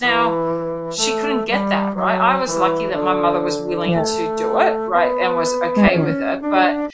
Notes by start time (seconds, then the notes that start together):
0.03 E3
0.97 A3
1.50 G3
1.94 F#3
2.46 E3
2.92 D3
3.94 A3
4.91 B3
5.89 C#4
6.41 D4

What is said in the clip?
Now, she couldn't get that right i was lucky that my mother was willing yeah. to do it right and was okay mm-hmm. with it but